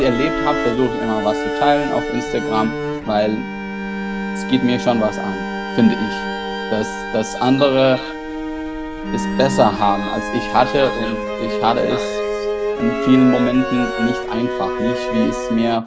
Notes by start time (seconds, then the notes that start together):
0.00 C#4 E4 A4 E5
0.74 D4 F#5
2.27 D3
3.01 G3 A#4 G5
7.72 D#4
8.28 D#4
9.02 G3 A#5
9.75 G#3 C5 G#5
11.26 G#4 D#5
12.75 C#4 C#5 E5
13.16 B3
13.52 A#3 F#4 F#5
14.27 B3 B4 D#5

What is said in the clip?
ich erlebt habe, versuche ich immer was zu teilen auf Instagram, weil es geht mir schon was an, finde ich. Dass, dass andere es besser haben, als ich hatte und ich hatte es in vielen Momenten nicht einfach, nicht wie ich es mir